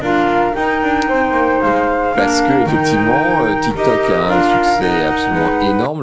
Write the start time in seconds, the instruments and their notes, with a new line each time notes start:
0.00 double bass D4, clarinet F4, flute A#4 F5
0.53 clarinet D#4, double bass D#4, flute G5
0.82 double bass D4
1.08 double bass C4, flute C5
1.30 double bass A#3
1.61 double bass G#3, flute F5
2.14 double bass A#3, clarinet D4, flute A#4
2.66 double bass D#3, clarinet D#4, flute G5
3.74 double bass D#4, clarinet G4, flute D#5
4.26 double bass D4, clarinet F4, flute F5
4.77 clarinet D#4, double bass D#4, flute F#5
5.32 double bass G#3, flute B4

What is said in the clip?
Parce que effectivement, euh, TikTok a un succès absolument énorme.